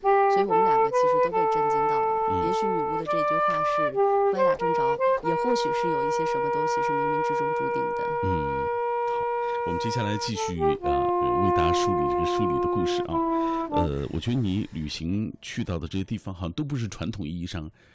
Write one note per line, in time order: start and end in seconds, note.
0.02 0.45 G4
0.48 0.90 A4
0.90 1.30 B4
1.30 3.04 A4
3.05 3.92 D5
3.92 4.34 G4
4.34 4.56 C5
4.58 4.97 A#4
4.97 5.19 C5
5.22 10.32 A#4
10.32 10.54 A4
10.54 10.76 G4
10.78 13.06 F4
13.06 13.68 E4
13.68 13.90 D4